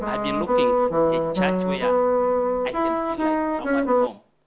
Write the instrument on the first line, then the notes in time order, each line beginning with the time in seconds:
bassoon
0.00 G#3
0.46 B3
0.90 E3
1.35 F#3
1.79 B3
2.73 E4
3.17 D#4
3.63 C#4
3.85 B3